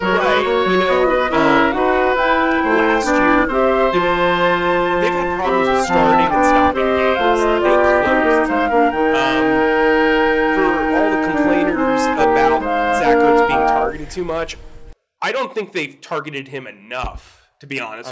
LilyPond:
<<
  \new Staff \with { instrumentName = "flute" } { \time 4/4 \tempo 4 = 138 cis''2 dis''4 e''4 | fis''4 g''2. | e''4 a''2.~ | a''8 b''8 g''8 a''4 g''4 dis''8~ |
dis''8 f''8 dis''8 d''4 dis''4 f''8~ | f''8 g''2.~ g''8~ | g''2. gis''4 | g''4 f''2 g''4 | }
  \new Staff \with { instrumentName = "oboe" } { \time 4/4 ais'8 b'8 cis''4. b'8 ais'4 | b'2 c''4 d''4 | c''1~ | c''8 e''4 f''8 e''8 d''4 c''8~ |
c''4. g'2 c''8 | ais'1~ | ais'2. c''4 | g'4 c''4 ais'2 | }
  \new Staff \with { instrumentName = "clarinet" } { \time 4/4 fis'2. e'4 | fis'4 e'2 d'4 | g'4 f'2.~ | f'8 g'4 c'4 d'4 g'8~ |
g'8 f'2 dis'4. | d'8 dis'2.~ dis'8~ | dis'1~ | dis'2 d'4 ais4 | }
  \new Staff \with { instrumentName = "bassoon" } { \time 4/4 fis8 gis8 ais8 fis8 b4 cis'4 | dis'4 e'4 a4 b4 | c'4 f2.~ | f8 c'4 f4 b4 c'8~ |
c'8 a4 b4 c'8 ais8 gis8 | ais8 dis2.~ dis8~ | dis4 dis'4 d'4 c'4 | ais4 gis4 ais4 dis4 | }
>>